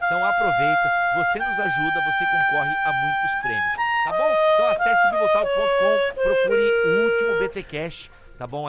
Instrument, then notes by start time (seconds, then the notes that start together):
clarinet
0.00 F5
1.38 G5
3.42 G#5
3.77 A#5
4.09 D#5
4.78 F5
5.11 D#5
5.43 C#5
6.16 C5
6.49 A#4